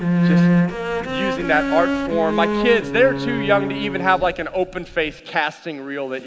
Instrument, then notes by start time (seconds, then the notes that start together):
cello
0.00 F3
0.69 A#3
1.04 C4
1.41 C#4
2.10 G#3
2.80 C#3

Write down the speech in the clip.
just using that art form. My kids, they're too young to even have like an open face casting reel that